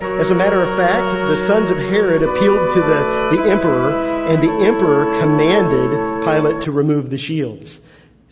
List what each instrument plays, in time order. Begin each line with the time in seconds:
0.00 bassoon F#3, clarinet F#4, oboe A#4, flute C#5
2.22 bassoon B3, oboe B4, flute D5
2.79 bassoon A3
3.33 bassoon G#3, clarinet E4, flute E5
4.43 bassoon A3, oboe A4, flute C#5